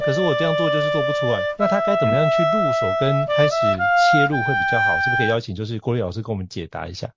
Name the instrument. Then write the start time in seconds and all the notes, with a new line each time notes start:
clarinet
0.00 D5
1.58 E5
3.27 D5
3.50 E5
3.77 F5
4.30 G5